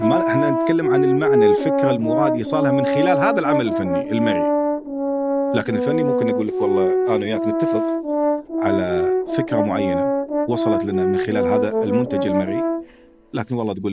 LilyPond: \new Staff \with { instrumentName = "horn" } { \time 4/4 \tempo 4 = 149 e'2 fis'4 gis'4 | cis'4 dis'4 cis'2~ | cis'8 d'8 e'8 cis'8 d'2 | cis'2 b2 |
fis'2 e'2 | d'4 e'4 fis'4 e'8 d'8 | cis'4. d'8 e'4 fis'4 | b4 a8 b8 cis'8 d'8 e'4 | }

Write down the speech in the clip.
فيه. ما إحنا نتكلم عن المعنى الفكرة المراد ايصالها من خلال هذا العمل الفني المرئي لكن الفني ممكن أقول لك والله أنا وياك نتفق على فكرة معينة وصلت لنا من خلال هذا المنتج المرئي لكن والله تقول